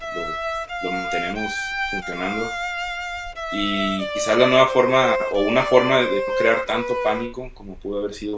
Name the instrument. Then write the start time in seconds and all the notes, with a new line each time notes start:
violin
0.00 E5
0.68 F5
1.35 G5
2.02 F5
3.35 E5
3.98 D5
4.67 C5
5.34 D5
5.99 C5
6.66 B4